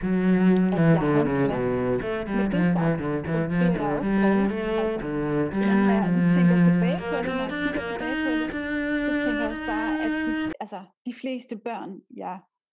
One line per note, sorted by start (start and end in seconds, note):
0.02 0.76 F#3
0.76 1.00 E3
1.00 1.25 D3
1.25 1.49 C#3
1.49 1.99 B2
2.01 2.26 A3
2.26 2.51 G3
2.52 2.77 F3
2.77 2.99 E3
2.99 3.24 D3
3.26 3.50 E3
3.50 3.75 F3
3.77 4.01 D3
4.01 4.50 G3
4.50 5.00 A3
5.01 5.51 D3
5.51 6.01 G3
6.01 6.99 F3
6.99 7.24 A#3
7.26 7.49 C4
7.49 7.74 D4
7.76 7.99 A#3
7.99 8.49 D#4
8.51 9.50 D4
9.50 10.50 D#4